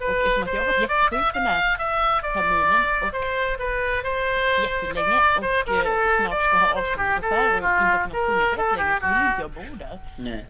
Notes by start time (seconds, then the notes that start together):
0.00 B4
0.46 C5
0.88 D5
1.11 E5
1.33 F5
1.78 E5
2.22 D5
3.12 C5
3.59 B4
4.03 C5
4.96 D5
5.41 C5
5.66 A#4
5.84 A4
6.30 D5
6.75 C5
6.97 G4
7.21 A4
7.61 F4
8.13 A#4
8.57 A4
8.77 G4
9.00 F#4